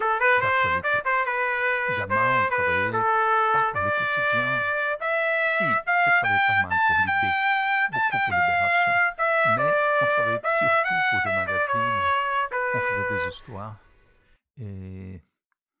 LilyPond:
\new Staff \with { instrumentName = "trumpet" } { \time 4/4 \tempo 4 = 144 a'8 b'8 c''4 d''8 c''8 b'4~ | b'4 c''4 b'4 a'4~ | a'4 d''2. | e''2 f''4 g''4 |
a''4 g''2 a''8 g''8 | f''2 e''4 d''4~ | d''4 e''4 fis''4 e''8 d''8 | cis''2 b'2 | }